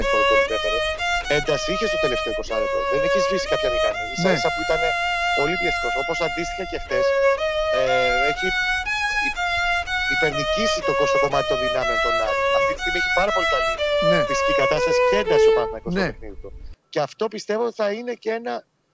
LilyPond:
\new Staff \with { instrumentName = "violin" } { \time 4/4 \tempo 4 = 122 cis''4 dis''4 f''8 fis''8 dis''4~ | dis''4 cis''2 dis''4 | f''1~ | f''2 cis''4 dis''4 |
f''4 fis''4 gis''4 f''4 | fis''4 dis''4 cis''4 dis''4 | e''4 cis''4 fis''4 e''4 | d''4 cis''4 b'4 a'4 | }